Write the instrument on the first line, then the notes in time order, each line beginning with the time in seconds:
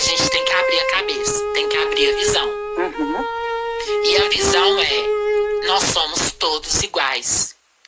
violin
0.00 C5
0.98 G#4
2.93 A#4
3.86 G#4
4.37 G4
4.88 G#4